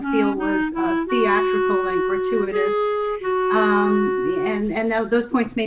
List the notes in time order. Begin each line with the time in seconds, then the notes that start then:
0.00 C#4
0.36 D#4
0.71 E4
1.06 F#4
2.49 G#4
3.20 F#4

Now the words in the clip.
feel was uh, theatrical and gratuitous. Um, and and those points may